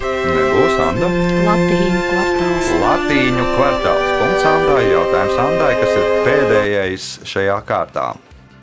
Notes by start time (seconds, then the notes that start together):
0.00 C4 G4 C5 E5
0.95 F3 F4 A5
1.87 F4
2.37 E4
2.82 D4 D5
3.34 C4
3.78 B3 G4 G5
4.76 C4 C5 D#5
5.72 G#4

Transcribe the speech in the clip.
Nebūs Anda. Latīņu kvartāls. Latīņu kvartāls. Punkts Andai. Jautājums Andai, kas ir pēdējais šajā kārtā.